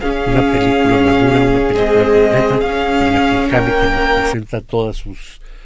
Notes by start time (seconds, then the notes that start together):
0.00 C#4 G#4 F5
1.72 G#3 C4 D#5
2.60 C#4 F5
3.50 A#3 A#4 G5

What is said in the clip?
una película madura, una película completa, en la que Haneke nos presenta todas sus